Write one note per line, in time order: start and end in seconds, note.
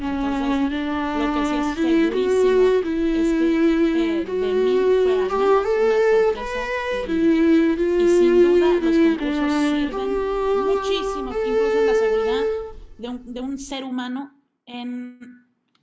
0.00 0.70 C#4
0.70 1.76 D4
1.76 2.11 E4
2.11 2.82 F#4
2.83 4.24 E4
4.27 5.29 F#4
5.29 5.64 G4
5.64 6.34 A4
6.36 7.06 B4
7.07 7.77 E4
7.77 8.81 F4
8.81 9.16 E4
9.19 9.90 D4
9.91 11.30 G4
11.30 12.72 A4